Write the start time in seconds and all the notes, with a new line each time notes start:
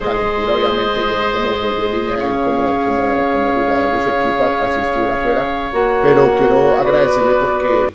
0.00 G#3 G#4 C5 D#5
2.15 C#4 C#5 F5
5.72 A#3 F#4 F#5
6.82 B3 B4 D5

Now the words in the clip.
calentura, obviamente yo como juez de línea, él como, como, como jugador de su equipo, así estuviera afuera. Pero quiero agradecerle porque